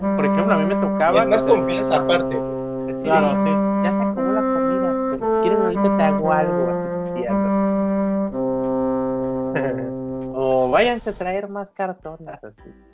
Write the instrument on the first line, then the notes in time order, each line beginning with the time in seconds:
bassoon
0.00 G3
1.05 C3
3.14 G3
4.14 C4
5.20 A3
5.74 G3
6.21 F3
7.27 G3
8.30 C3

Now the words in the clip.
por ejemplo, a mí me tocaba. Es más confianza aparte, güey. decir, Claro, "Hijo, sí. Ya se acabó la comida, pero si quieres ahorita te hago algo así tirando. O váyanse a traer más cartones así.